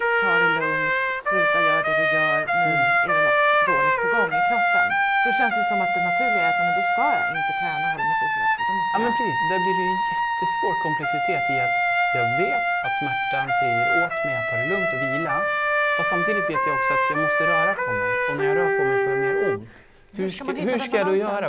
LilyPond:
\new Staff \with { instrumentName = "trumpet" } { \time 4/4 \tempo 4 = 98 ais'4 c''4 d''4 dis''4 | f''4 d''4 c''8 ais'8 f''4 | g''4 f''2. | g''4 a''4 ais''2~ |
ais''2 f''2~ | f''4 g''4 f''4 e''4~ | e''4 d''2 c''4 | d''4 b'4 g'2 | }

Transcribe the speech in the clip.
ta det lugnt, sluta göra det du gör, nu Mm. är det något dåligt på gång i kroppen. Då känns det som att det naturliga är att nej, men då ska jag inte träna och hålla mig fysiskt aktiv. Då måste Ja men jag... precis, där blir det ju en jättesvår komplexitet i att jag vet att smärtan säger åt mig att ta det lugnt och vila. Fast samtidigt vet jag också att jag måste röra på mig och när jag rör på mig får jag mer ont. Hur, Hur ska hur ska jag då göra?